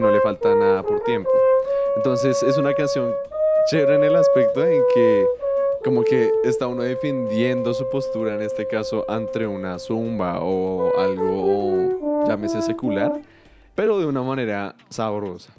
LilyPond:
\new Staff \with { instrumentName = "horn" } { \time 4/4 \tempo 4 = 145 c''4 ais'4 gis'8 ais'8 c''4 | cis''1 | dis''4 cis''2 b'4~ | b'4 cis''4 a'2 |
c''1~ | c''1~ | c''2 b'4 a'8 g'8 | fis'4 d'4 e'4 d'4 | }